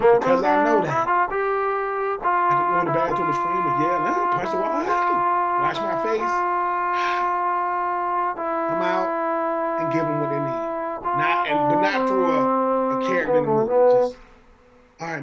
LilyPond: \new Staff \with { instrumentName = "trombone" } { \time 4/4 \tempo 4 = 136 ais8 c'8 d'4 e'8 f'8 g'4~ | g'4 f'4. e'8 f'4~ | f'2 e'4 f'4~ | f'4 e'4 f'2~ |
f'2. e'4~ | e'1~ | e'4 f'4 d'4 c'4~ | c'2 b8 a8 b4 | }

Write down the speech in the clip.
because I know that, I can go in the bathroom and scream and yell, ah, punch the wall, wash my face, come out and give them what they need. Not and but not through a, a character in a movie. Just all right,